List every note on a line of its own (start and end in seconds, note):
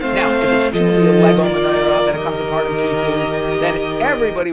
0.00 0.72 A3
0.00 0.71 C4
0.00 0.71 C5
0.00 0.71 F5
0.71 1.44 F3
0.71 2.12 F4
0.71 1.41 A4
0.71 1.43 D#5
1.41 2.13 A#3
1.41 4.41 A#4
1.41 2.14 D5
2.13 4.43 D#3
2.13 4.43 G4
2.13 4.43 D#5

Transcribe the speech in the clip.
Now, if it's truly a Lego menorah that it comes apart in pieces, then everybody